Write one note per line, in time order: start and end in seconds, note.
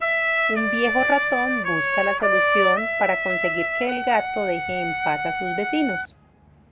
0.01 0.55 E5
0.55 1.64 D5
1.64 2.19 C#5
2.22 2.76 D5
2.76 3.86 E5
3.88 6.05 F#5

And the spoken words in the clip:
Un viejo ratón busca la solución para conseguir que el gato deje en paz a sus vecinos.